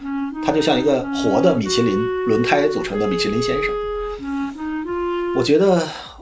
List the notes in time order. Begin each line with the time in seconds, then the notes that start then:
0.00 C#4
0.31 D#4
0.99 C#4
1.62 F#4
2.90 G#4
4.18 C#4
4.54 D#4
4.84 F4